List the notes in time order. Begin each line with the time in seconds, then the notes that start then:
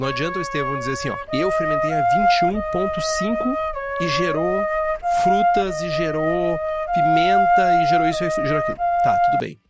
0.01 C#5
1.27 D#5
1.89 F5
2.53 D#5
3.74 C#5
4.34 D#5
5.02 F5
5.66 D#5
6.86 F5
8.11 D#5
8.77 F5